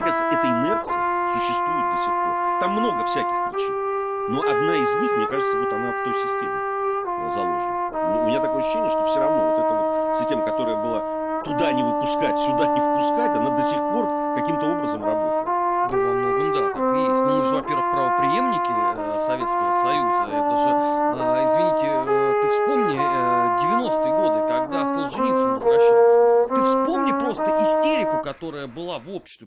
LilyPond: \new Staff \with { instrumentName = "trombone" } { \time 4/4 \tempo 4 = 68 e'4 f'2. | g'4 gis'4 g'2 | f'4 dis'2.~ | dis'4 d'2.~ |
d'4 dis'8 f'8 g'4 c'4 | f'4. dis'8 f'4 d'4 | dis'4 gis'4 f'4 dis'4 | cis'8 c'8 ais4 c'8 cis'8 dis'4 | }